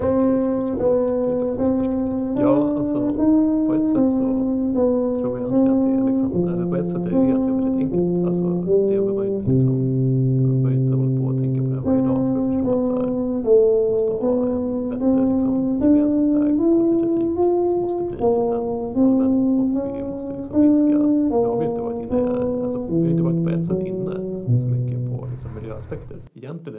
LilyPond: \new Staff \with { instrumentName = "tuba" } { \time 4/4 \tempo 4 = 76 c'4 b4 c'4 d'4 | dis'4 c'4 b4 c'4 | f4 c'4 f4 g4 | c2. c'4 |
b4 a4 b4 c'4 | d'4 e'4 f'4 ais4 | c'4 cis'4 d'4 ais4 | b4 e4 fis4 b,4 | }